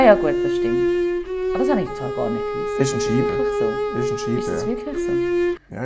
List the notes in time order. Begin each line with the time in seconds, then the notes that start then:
0.00 F4
1.25 F#4
1.86 G#4
4.93 F4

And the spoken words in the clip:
ja, gut, das stimmt. Ah, das habe ich zwar gar nicht gewusst. Ist ein das Scheibe. wirklich so? ist ein Ist Scheibe, das ja. wirklich so? Ja,